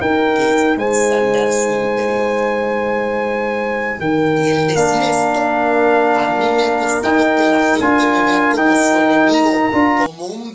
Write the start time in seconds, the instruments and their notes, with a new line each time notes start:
0.00 tuba D#4, trombone D#4, horn A#4, trumpet G5
0.76 tuba G#3, horn C5, trumpet G#5
3.99 tuba D#3, horn A#4, trumpet G5
4.74 tuba A#3, trombone D4, trumpet F5
7.02 tuba D#4, trombone D#4, trumpet G5
7.79 tuba D4, trombone F4, trumpet G#5
8.54 tuba D#4, trombone D#4, trumpet G5
9.33 trumpet A#5
9.72 tuba D4, trombone F4